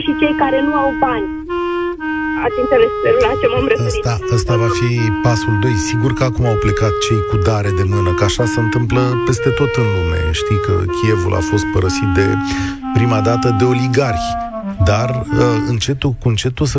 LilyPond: \new Staff \with { instrumentName = "clarinet" } { \time 4/4 \tempo 4 = 122 dis'2. f'4 | dis'4 gis'2.~ | gis'8 fis'8 f'4 dis'2~ | dis'4 gis'2~ gis'8 fis'8 |
f'4 dis'4 cis'8 f'8 ais'4~ | ais'4 gis'4 f'4 dis'4 | cis'2 c'2~ | c'8 ais4 a16 g16 a4 d'4 | }